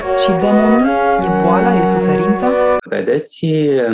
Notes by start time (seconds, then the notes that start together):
0.00 A#3 F#4 C#5
0.40 B3 B4 D#5
0.61 A#4
0.79 C#4 G#4 F5
1.21 F#3 A#4 F#5
2.00 F#4 C#5
2.40 B3 B4 D5